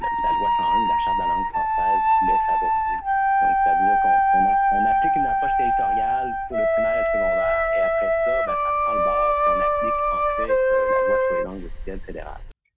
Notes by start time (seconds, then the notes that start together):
0.00 A#5
1.52 A5
3.00 G5
6.50 E5
8.46 D5
10.47 C5